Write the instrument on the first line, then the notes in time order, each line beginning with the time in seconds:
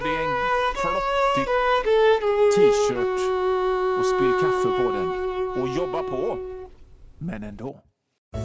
violin
0.00 B4
0.74 C#5
1.46 B4
1.85 A4
2.21 G#4
2.95 F#4